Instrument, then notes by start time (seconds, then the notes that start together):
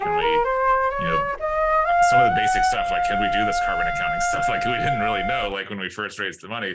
flute
0.00 G#4
0.21 A#4
0.44 C5
0.90 C#5
1.39 D#5
1.85 F5
2.29 F#5
2.75 F5